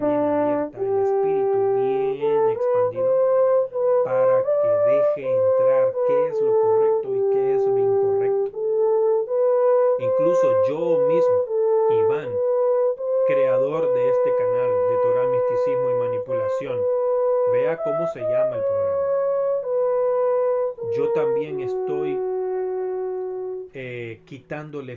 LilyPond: \new Staff \with { instrumentName = "horn" } { \time 4/4 \tempo 4 = 81 d'4 g'2 a'8 b'8 | c''4 b'8 c''8 d''4 c''4 | b'8 a'4 g'2 a'8~ | a'8 b'4 c''4 b'4 a'8~ |
a'8 b'4 c''4 b'4.~ | b'2 c''8 b'4. | e''8 dis''8 cis''4. b'4. | ais'4 fis'2. | }